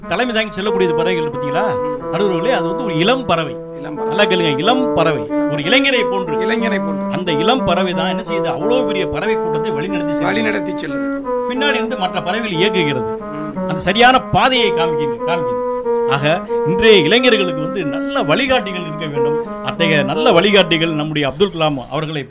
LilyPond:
\new Staff \with { instrumentName = "bassoon" } { \time 4/4 \tempo 4 = 91 gis4 ais4 b4 e4~ | e2 a4 d4 | d'8 cis'8 b8 a8 g4 a8 g8 | fis8 e8 d4 a4 d'4~ |
d'8 cis'8 b8 a8 gis4 a4 | gis8 fis8 gis4 ais4 b4 | ais8 gis8 ais4 c'4 cis'4 | gis4 ais8 gis8 g8 dis8 gis4 | }